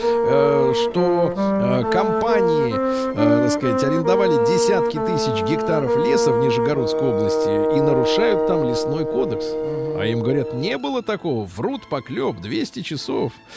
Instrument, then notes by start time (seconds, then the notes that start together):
bassoon
0.00 A#3
0.94 F3
1.35 G3
1.81 A3
2.25 A#3
2.69 C4
3.15 D4
3.61 C4
4.03 A#3
4.94 A3
5.85 A#3
6.72 D#3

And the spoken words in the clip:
э, что э, компании, э, так сказать, арендовали десятки тысяч гектаров леса в Нижегородской области и нарушают там лесной кодекс. А им говорят, не было такого, врут поклеп, 200 часов.